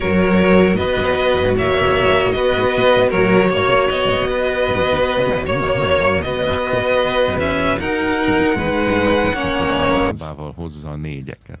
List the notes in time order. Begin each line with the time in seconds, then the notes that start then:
0.00 F#3 F#4 A#4 C#5
0.76 B3 B4 D#5
1.56 A#3 C#5 E5
2.31 B3 B4 D#5
3.09 F#3 A#4 C#5
3.49 A#3 C#5
3.88 B3 D#5
4.28 B4
5.45 A#3 C#5
6.21 B3 B4 D#5
7.39 C#4 E5
7.79 D#4 A#4 F#5
8.54 G#3 D#4 B4
9.34 A#3 C#4 C#5